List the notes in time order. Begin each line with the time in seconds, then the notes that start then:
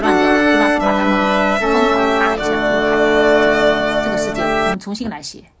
0.00 D4 F#4 A4 F#5
0.40 D4
0.79 G3 B4 E5
1.58 A3 C#4 A4
1.96 G4
2.37 D3 A3 F#4 D5
4.35 G4 E5